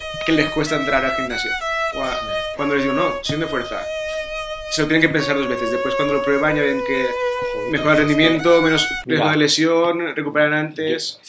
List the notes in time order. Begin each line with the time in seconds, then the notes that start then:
0.00 D#5
0.66 E5
1.29 F#5
1.60 E5
1.91 D#5
2.58 C#5
3.25 D#5
5.18 C#5
6.45 B4
7.76 D#5
8.38 F#5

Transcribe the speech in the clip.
que les cuesta entrar al gimnasio. Cuando les digo, no, soy de fuerza, se lo tienen que pensar dos veces. Después, cuando lo prueban, ya ven que mejora el rendimiento, menos riesgo de lesión, recuperan antes.